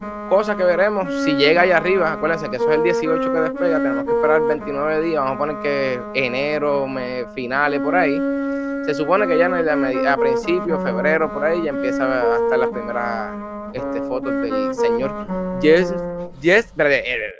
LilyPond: \new Staff \with { instrumentName = "bassoon" } { \time 4/4 \tempo 4 = 118 gis2 cis'4 gis4~ | gis4 ais4 c'4 cis'4 | ais4 gis2.~ | gis2. cis'4~ |
cis'2 c'4 cis'8 c'8 | ais8 gis8 fis4 gis4 cis'4 | ais4 gis2 cis4 | cis'8 c'8 ais8 gis8 fis4 f4 | }